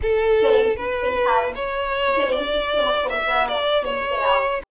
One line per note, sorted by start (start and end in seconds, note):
0.01 0.76 A4
0.76 1.53 B4
1.55 2.31 C#5
2.31 3.08 D5
3.09 3.47 E5
3.48 3.84 D5
3.84 4.61 C#5